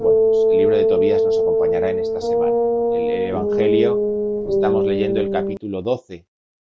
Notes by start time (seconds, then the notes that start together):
0.00 A3
2.21 A#3
3.34 G#3
4.46 G3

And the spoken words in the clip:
Bueno, pues el libro de Tobías nos acompañará en esta semana, ¿no? El, Evangelio, estamos leyendo el capítulo 12,